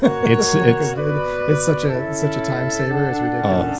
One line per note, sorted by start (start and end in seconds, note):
0.00 0.95 A#3
0.00 1.90 F#4
0.00 0.96 C#5
0.00 0.95 F#5
0.95 1.90 B3
0.95 1.88 B4
0.95 1.91 D5
1.88 2.86 C#4
1.88 2.86 E4
1.88 3.78 A4
1.88 2.87 E5
2.86 3.78 D4
2.86 3.33 D4
2.86 3.78 F#5
3.33 3.78 C#4